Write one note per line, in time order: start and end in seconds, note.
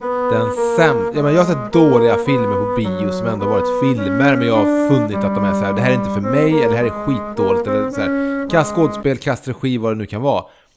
0.00 0.55 B3
0.55 1.12 A#3
1.13 1.70 G#3
1.71 2.24 A#3
2.24 2.81 B3
2.83 3.38 F#3
3.38 3.94 B3
3.95 4.52 C#4
4.52 5.09 D4
5.12 6.22 G3
6.22 6.49 C4
6.49 6.78 A#3
6.79 7.35 G#3
7.35 7.64 A#3
7.65 7.91 C4
7.91 8.47 C#4
8.48 9.03 G#3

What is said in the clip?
den sämsta... Ja, men jag har sett dåliga filmer på bio som ändå varit filmer, men jag har funnit att de är så här, det här är inte för mig, eller det här är skitdåligt, eller så här, kast skådespel, kast regi, vad det nu kan vara.